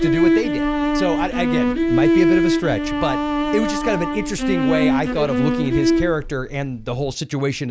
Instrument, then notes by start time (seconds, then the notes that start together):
viola
0.00 E4
0.43 D4
1.32 B3
1.75 E4
2.62 D4
4.38 C4
5.04 B3
5.16 A3
5.27 B3
5.70 E4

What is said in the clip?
to do what they did. So I, again, might be a bit of a stretch, but it was just kind of an interesting way I thought of looking at his character and the whole situation